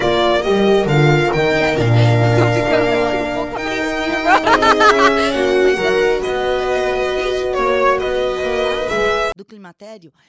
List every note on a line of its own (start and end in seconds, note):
0.00 0.46 A#3
0.00 0.41 F4
0.00 4.44 A#4
0.00 0.42 D5
0.42 0.85 G3
0.42 0.88 G4
0.42 0.86 D#5
0.85 1.30 D3
0.85 1.32 F5
0.91 1.35 F4
1.32 1.77 D#3
1.32 1.79 D#4
1.32 1.76 G5
1.77 2.66 A#2
1.77 3.57 D4
1.77 3.57 F5
2.67 3.54 A#3
3.54 4.42 D#4
3.54 4.88 D#4
3.54 4.45 G5
4.45 4.91 C4
4.45 5.34 G#4
4.45 4.89 D#5
4.88 5.76 C#4
4.88 5.33 C#4
4.88 5.31 E5
5.31 5.77 A#3
5.31 5.77 F#4
5.31 6.20 F#5
5.76 6.21 F#3
5.76 8.87 F#4
5.76 6.20 A#4
6.20 7.54 B4
6.20 7.53 D#5
6.27 7.56 B3
7.53 8.01 A#3
7.53 7.97 C#5
7.53 7.99 C#5
7.99 8.43 B3
7.99 9.32 B4
7.99 8.88 D#5
8.43 8.87 A#3
8.87 9.32 G#3
8.87 9.31 G#4
8.87 9.32 E5